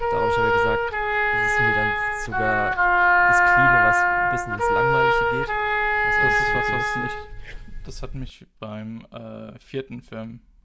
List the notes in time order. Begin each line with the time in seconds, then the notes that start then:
0.00 A#4
0.91 G#4
2.31 F#4
2.76 F4
4.59 A#4
5.47 G#4